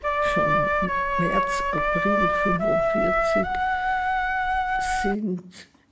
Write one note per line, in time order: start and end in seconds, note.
0.02 0.88 D5
0.88 1.72 C#5
1.72 2.58 D5
2.58 3.43 E5
3.43 5.14 F#5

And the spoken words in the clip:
schon März, April 1945, sind